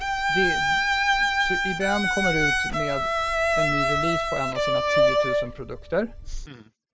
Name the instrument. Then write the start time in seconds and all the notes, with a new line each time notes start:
violin
0.00 G5
1.80 F#5
2.73 E5
4.55 D5